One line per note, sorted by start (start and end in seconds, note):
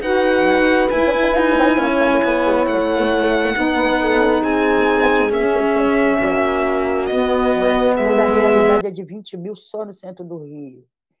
0.00 0.88 D#4
0.00 0.90 F#4
0.00 1.78 B4
0.00 0.89 F#5
0.89 3.53 E4
0.89 1.35 E4
0.89 2.66 G#5
1.35 1.77 D#4
1.77 2.21 C#4
1.77 3.55 C#5
2.23 2.67 B3
2.66 3.55 A3
2.66 4.42 F#5
3.53 4.42 B3
3.53 5.30 D#4
3.53 4.01 B4
4.01 4.41 A4
4.41 5.29 C4
4.41 6.17 G#4
4.41 5.31 G#5
5.29 6.17 C#4
5.29 7.09 C#4
5.29 7.06 E5
6.17 7.10 A#3
6.17 7.94 F#4
7.06 8.81 B3
7.06 7.98 B3
7.06 7.94 D#5
7.96 8.81 G#3
7.96 8.81 G#4
7.96 8.81 E5